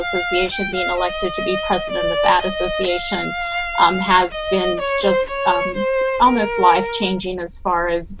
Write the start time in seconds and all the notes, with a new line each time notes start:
0.00 F5
0.51 G5
0.73 F5
0.97 D#5
1.89 D5
2.39 D#5
2.87 F5
4.31 D#5
4.79 C#5
5.02 C5
5.27 C#5
5.74 C5
6.24 A#4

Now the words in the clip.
Association, being elected to be president of that association um, has been just um, almost life changing as far as